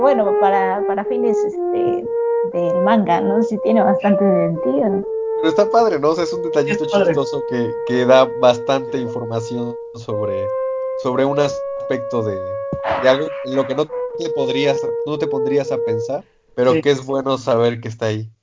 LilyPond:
\new Staff \with { instrumentName = "horn" } { \time 4/4 \tempo 4 = 119 g'8 gis'8 ais'8 g'8 gis'4 f'4 | ais'4 c''4 ais'4 c''4 | d''4 c''8 g'8 a'2 | ais'1~ |
ais'1 | c''2 cis''2~ | cis''2.~ cis''8 b'8 | ais'2 a'4 ais'4 | }